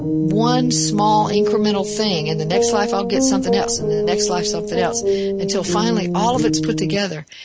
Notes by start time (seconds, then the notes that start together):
0.00 D#3
1.25 G#3
2.50 A#3
3.13 C4
3.45 A#3
3.79 G#3
4.73 A#3
5.02 G3
5.67 F3
6.34 D#3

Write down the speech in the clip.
one small incremental thing in the next life I'll get something else and the next life something else until finally all of it's put together